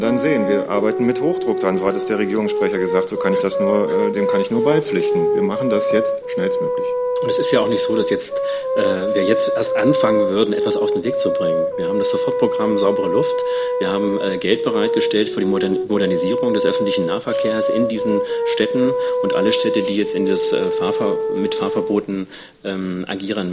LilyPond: \new Staff \with { instrumentName = "horn" } { \time 4/4 \tempo 4 = 87 cis'4 fis'2~ fis'8 gis'8 | ais'8 b'8 cis''8 ais'8 b'8 a'8 gis'4 | cis''4 b'2. | cis''8 c''8 cis''4 c''4 gis'4 |
cis''4 b'2.~ | b'4 ais'4 fis'4 b'4~ | b'4 cis''4 b'8 ais'8 b'4~ | b'4 a'2. | }